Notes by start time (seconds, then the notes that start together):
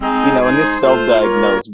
0.00 G#3 C4 D#4 G#4
0.40 D#4 G#4 C5
0.80 A3 F4 C5
1.21 A#3 A#4 C#5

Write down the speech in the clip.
you know, and this self-diagnosed,